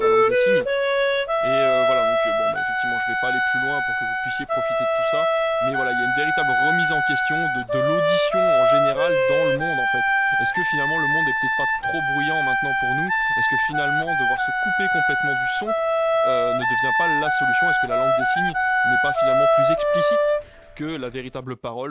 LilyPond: \new Staff \with { instrumentName = "clarinet" } { \time 4/4 \tempo 4 = 94 a'8 b'8 cis''4 e''2 | fis''2. e''4~ | e''4 fis''2. | d''4 e''4 c''4 g''4~ |
g''8 a''2 g''4.~ | g''8 a''4 fis''8 g''8 fis''4.~ | fis''8 e''4. a''4 fis''4 | e''8 fis''16 g''16 fis''4 e''4 d''4 | }